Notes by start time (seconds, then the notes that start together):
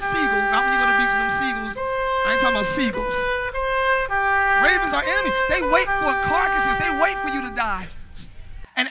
0.00 G4
1.75 C5
2.93 B4
3.53 C5
4.09 G4
5.02 C5
5.60 B4
5.85 G4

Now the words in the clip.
seagull. Not when you go to the beach and them seagulls. I ain't talking about seagulls. Ravens are enemies. They wait for carcasses. They wait for you to die. And